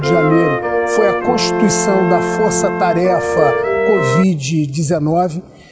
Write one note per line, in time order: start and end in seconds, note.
0.00 0.61 A3
0.00 0.60 C4
0.00 3.65 F4
0.00 0.30 F5
0.30 0.60 D#5
0.60 1.21 A#3
0.60 1.22 A#3
0.60 1.21 D5
1.21 3.02 F3
1.21 3.04 A3
1.21 3.02 C5
3.02 3.32 A#3
3.02 3.93 A#3
3.02 3.63 D5
3.34 3.64 A3
3.63 4.24 G3
3.63 4.24 A#4
3.63 4.24 E5
3.93 4.23 C4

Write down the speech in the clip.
de Janeiro foi a constituição da Força Tarefa Covid-19